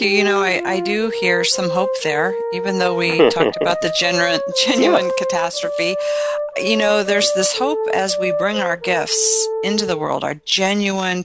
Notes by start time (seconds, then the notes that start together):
0.00 G4
0.48 F4
1.00 A#4
1.51 C5
2.01 A#4
3.51 D#5
4.01 C#5
4.51 C5
5.53 D5
6.52 C#5
7.03 D5
7.54 A4
8.07 D5
8.52 C5
8.81 A#4
9.06 A4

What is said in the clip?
you. You know, I, I do hear some hope there, even though we talked about the genuine, genuine yeah. catastrophe. You know, there's this hope as we bring our gifts into the world, our genuine,